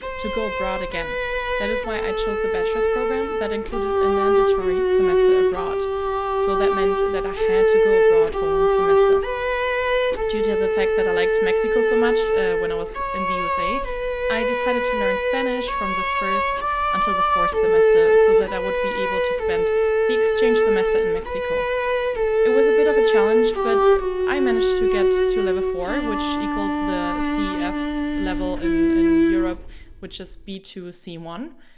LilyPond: \new Staff \with { instrumentName = "viola" } { \time 4/4 \tempo 4 = 65 c''4 b'4 a'2 | g'4 fis'4 g'2 | a'4 g'4 b'4 a'4~ | a'2 cis''4 b'4~ |
b'4 cis''4 d''4 a'4 | b'4 a'2 b'4 | a'4. g'8 fis'2 | d'2. e'4 | }